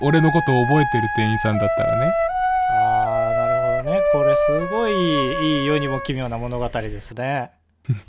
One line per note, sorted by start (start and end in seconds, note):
0.00 1.52 G#5
1.52 2.28 E5
2.28 3.05 F#5
3.05 3.82 E5
3.84 4.58 D5
4.58 6.12 C#5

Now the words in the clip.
俺のことを覚えてる店員さんだったらね。ああ、なるほどね。これすごいいい世にも奇妙な物語ですね。